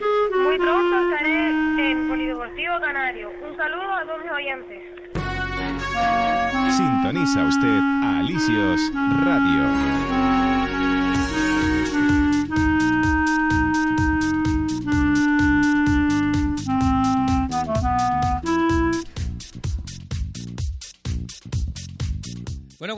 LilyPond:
\new Staff \with { instrumentName = "clarinet" } { \time 4/4 \tempo 4 = 101 gis'8 fis'8 f'4 dis'2 | f'1~ | f'2 ais4 c'4 | cis'2 dis'4 cis'4~ |
cis'4 c'4 cis'4 dis'4 | d'4 dis'2.~ | dis'4 d'2. | c'4. b16 a16 b4 e'4 | }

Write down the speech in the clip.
Muy pronto estaré en Polideportivo Canario. Un saludo a todos mis oyentes. Sintoniza usted a Alicios Radio. Bueno,